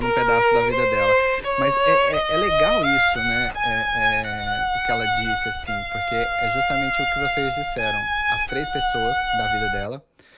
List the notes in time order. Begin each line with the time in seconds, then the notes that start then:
0.01 A#4
0.70 C5
1.44 C#5
2.13 D#5
2.83 F5
3.15 F#5
3.55 G#5
4.24 F#5
5.67 F5
7.77 G#5
8.48 F#5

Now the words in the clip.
num pedaço da vida dela. Mas é, é, é legal isso, né? É, é, o que ela disse, assim, porque é justamente o que vocês disseram. As três pessoas da vida dela